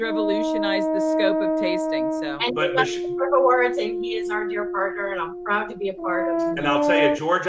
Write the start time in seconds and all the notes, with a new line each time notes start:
0.00 D#4
2.40 F4
5.97 E4
6.61 D4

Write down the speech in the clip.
revolutionized the scope of tasting. So And But he Mich- the Proof Awards, and he is our dear partner, and I'm proud to be a part of the And I'll tell you, George